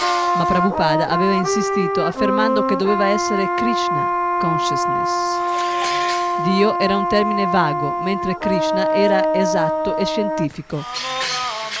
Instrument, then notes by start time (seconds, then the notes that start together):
trombone
0.00 F4
0.73 D#4
1.09 F4
1.44 G4
2.14 C4
2.85 F4
8.41 D#4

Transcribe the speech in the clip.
Ma Prabhupada aveva insistito affermando che doveva essere Krishna Consciousness. Dio era un termine vago, mentre Krishna era esatto e scientifico.